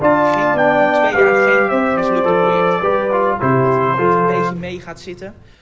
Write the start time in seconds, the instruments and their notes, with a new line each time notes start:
0.00 tuba D4, trombone F4, horn D5, trumpet A5
0.53 tuba B3, trombone D4, trumpet G5
1.12 tuba G3, trombone G4, horn B4, trumpet F5
1.69 tuba C4, horn C5, trumpet E5
1.97 trumpet D5
2.24 tuba F3, trombone A4
2.81 tuba G3, trombone G4, horn B4
3.12 trombone F4
3.40 tuba C3, trombone E4, horn G4, trumpet C5
3.97 tuba F3, trombone F4, horn A4